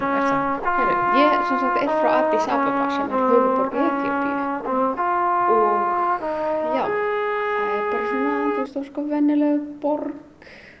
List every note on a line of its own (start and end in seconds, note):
0.00 0.62 C#4
0.64 1.86 F4
1.86 2.47 D#4
2.48 3.09 C#4
3.09 3.71 C4
3.71 4.64 C#4
4.65 4.96 C4
4.97 6.20 F4
6.20 6.82 D#4
6.82 8.66 G#4